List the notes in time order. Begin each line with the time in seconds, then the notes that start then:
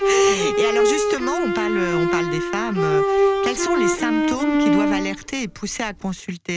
0.00 G4
0.37 G#4
1.19 F4
2.74 G4
3.57 F4
3.98 D#4
4.37 D4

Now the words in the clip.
et alors justement, on parle, on parle des femmes. Quels sont les symptômes qui doivent alerter et pousser à consulter?